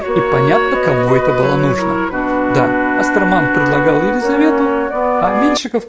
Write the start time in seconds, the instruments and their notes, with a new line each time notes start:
0.00 bassoon A#3, clarinet F#4, flute C#5, oboe C#5
0.71 bassoon B3, flute D#5
1.06 oboe B4
1.41 bassoon F#3, flute C#5
1.76 clarinet E4, oboe A#4
2.09 bassoon B2, clarinet D4, oboe F#4, flute B4
3.51 bassoon B3
4.19 bassoon A#3, clarinet C#4, flute C#5
4.90 clarinet B3, bassoon B3, flute D5
5.22 bassoon B2, oboe G#4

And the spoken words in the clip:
и понятно, кому это было нужно. Да, Астерман предлагал Елизавету, а Меньшиков